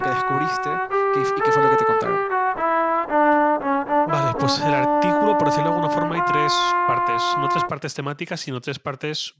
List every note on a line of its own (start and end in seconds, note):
0.00 0.90 F#4
0.90 1.40 G4
1.40 2.04 A4
2.04 2.30 G4
2.30 2.55 F#4
2.57 3.08 E4
3.09 3.60 D4
3.60 3.86 C#4
3.86 4.08 D4
4.08 4.34 E4
4.36 4.59 C#4
4.59 6.13 D4
6.15 7.69 F4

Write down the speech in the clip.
que descubriste qué- y qué fue lo que te contaron. Vale, pues el artículo, por decirlo de alguna forma, hay tres partes. No tres partes temáticas, sino tres partes.